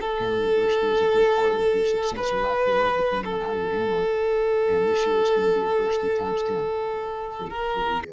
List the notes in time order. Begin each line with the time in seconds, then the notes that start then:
0.00 A4
2.16 B4
3.24 A4
7.49 A#4